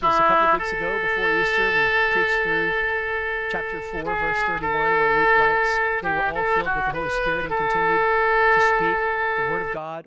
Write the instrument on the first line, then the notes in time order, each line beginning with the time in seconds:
oboe
0.02 E4
0.58 A4
4.05 G#4
4.61 A4
6.03 G4
6.35 A4
6.65 F#4
6.93 B4
7.49 A4